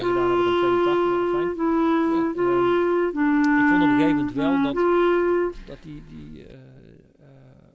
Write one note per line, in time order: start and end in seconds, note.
0.00 1.55 F4
1.55 2.34 E4
2.34 3.12 F4
3.12 4.31 D4
4.33 4.72 C#4
4.73 5.52 F4